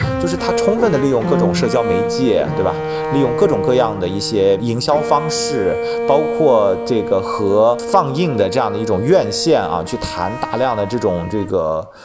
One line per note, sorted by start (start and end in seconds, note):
0.02 0.37 C4
0.37 0.78 A#3
0.83 1.22 G#3
1.22 1.63 F3
1.64 2.46 A#3
2.46 4.93 D#3
4.94 9.85 A#3
9.85 11.50 D#4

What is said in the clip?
就是它充分的利用各种社交媒介，对吧？利用各种各样的一些营销方式，包括这个和放映的这样的一种院线啊，去谈大量的这种这个。